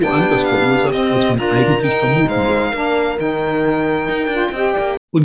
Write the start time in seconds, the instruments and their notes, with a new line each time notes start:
0.00 cello B3, saxophone D4, horn G4, violin G5
0.43 violin F5
0.91 saxophone C4, cello C4, violin D#5
1.35 cello D4, saxophone F4, horn A#4, violin A#5
1.79 cello D#4, saxophone D#4, violin G5
2.27 cello G#3, horn C5, violin F5
2.70 cello A#3, saxophone D4, horn A#4
3.17 cello D#3, saxophone D#4, violin G5
4.08 cello D#4
4.27 cello D4, saxophone F4
4.51 cello C4, saxophone G4, horn D#5
4.72 cello A#3, horn D5